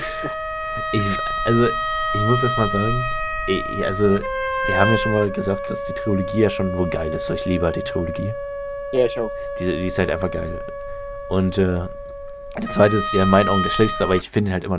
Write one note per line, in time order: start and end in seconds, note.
0.00 4.21 D#5
4.21 5.26 C5
5.26 12.63 C#5
12.65 14.22 D#5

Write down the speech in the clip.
Ich, also, ich muss das mal sagen, ich, also, wir haben ja schon mal gesagt, dass die Trilogie ja schon wohl geil ist. So, ich liebe halt die Trilogie. Ja, ich auch. Die, die ist halt einfach geil. Und äh, der zweite ist ja in meinen Augen der schlechteste, aber ich finde ihn halt immer